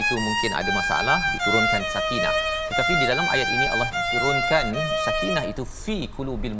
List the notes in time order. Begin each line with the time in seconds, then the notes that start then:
0.00 G#5
0.16 A#5
0.61 G5
1.39 F5
1.79 D#5
2.71 F5
3.10 G5
3.92 F5
4.73 D#5